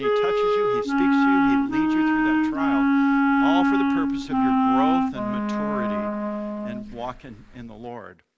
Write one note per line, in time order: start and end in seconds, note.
0.00 0.85 G#4
0.85 1.68 C#4
1.68 2.52 D#4
2.52 4.24 C#4
4.29 5.12 C4
5.12 6.83 G#3